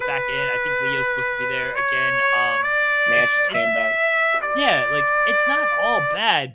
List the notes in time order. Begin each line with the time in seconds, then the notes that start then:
0.00 B4
1.75 C#5
2.62 D5
3.53 E5
4.41 D5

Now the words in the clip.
back in. I think Leo's supposed to be there again. Um, Mance just came back. Yeah, like it's not all bad,